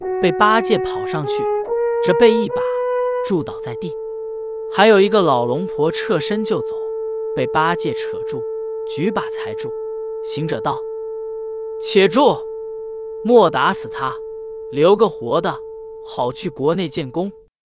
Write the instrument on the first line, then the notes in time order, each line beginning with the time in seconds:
horn
0.01 F#4
1.23 G#4
1.67 A#4
2.49 B4
3.34 A4